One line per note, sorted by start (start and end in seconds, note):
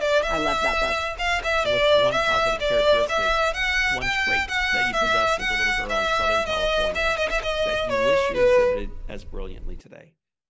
0.00 0.22 D5
0.22 1.16 E5
1.18 1.41 F5
1.43 1.65 E5
1.65 2.11 D5
2.11 2.58 E5
2.60 3.06 D5
3.09 3.53 E5
3.53 4.00 F#5
4.01 4.47 G5
4.48 4.92 F#5
4.92 5.38 E5
5.38 5.85 F#5
5.89 6.45 E5
6.45 6.92 D#5
6.94 7.17 E5
7.17 7.29 D#5
7.29 7.41 E5
7.42 7.89 D#5
7.89 8.34 C#5
8.34 8.80 B4